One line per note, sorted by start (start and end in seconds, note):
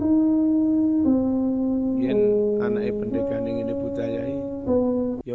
0.00 1.03 D#4
1.04 2.07 C4
2.07 3.10 G#3
3.10 4.66 C#4
4.66 5.18 B3